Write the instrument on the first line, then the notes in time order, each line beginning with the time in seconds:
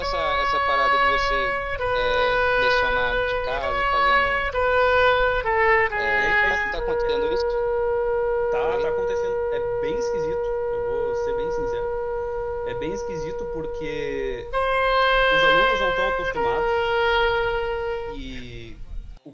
oboe
0.00 C#5
1.79 B4
3.61 C#5
4.53 B4
5.44 A4
5.90 G#4
6.78 A#4
14.52 C5
16.35 A#4